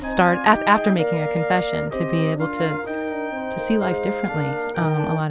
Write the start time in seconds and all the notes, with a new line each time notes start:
0.00 C4 D#4 C5 G#5
0.25 F4 D5
0.48 D#4 G4 D#5 G5
0.73 G#4
0.96 A#3 A#4 D5 F5
1.90 C4 G4 C5 D#5
2.34 D4 F5
2.40 F4 A#4
2.84 D#4 G5
3.07 D4
3.30 C4 C5
3.56 A#3
3.80 G#3 F5
4.27 A#3 D4 A#4
4.74 D#3 D#4 G5
4.96 D4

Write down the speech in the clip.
start at, after making a confession to be able to to see life differently um, a lot